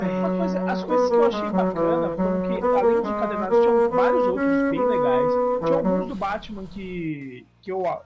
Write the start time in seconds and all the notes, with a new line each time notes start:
0.00 F#3
0.87 B3
1.09 A#3
1.31 G#3
1.51 F#3
1.73 E3
2.16 F#3
2.60 B3
2.81 A#3
3.02 G#3
3.49 A#3
3.89 B3
4.34 C#4
4.75 B3
5.60 E3
5.83 F#3